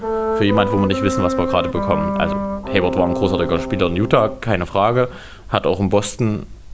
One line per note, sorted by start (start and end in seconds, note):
0.00 0.43 A3
0.46 0.89 B3
0.89 1.73 C4
1.73 2.60 G3
2.63 4.37 C3